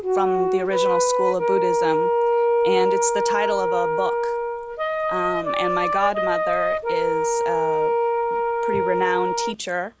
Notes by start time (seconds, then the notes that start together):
0.00 F#4
0.68 B4
1.36 A#4
4.77 D#5
5.44 D5
6.13 D#5
6.82 A#4